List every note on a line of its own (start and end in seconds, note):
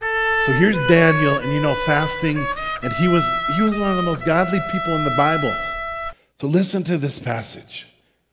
0.01 0.71 A4
0.72 0.94 B4
0.94 1.40 C#5
1.40 2.33 B4
2.34 2.55 C#5
2.55 2.78 D#5
2.81 3.70 E5
3.70 4.17 D#5
4.20 6.13 E5